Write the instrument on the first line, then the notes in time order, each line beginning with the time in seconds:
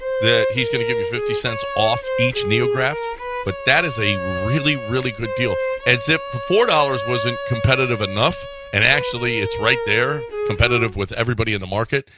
violin
0.00 C5
0.55 A#4
1.14 G#4
1.44 C#5
2.03 C5
2.33 G#4
2.88 A#4
3.18 B4
3.46 C#5
5.22 C5
5.79 C#5
8.89 B4
9.15 A#4
10.29 G#4
10.63 F#4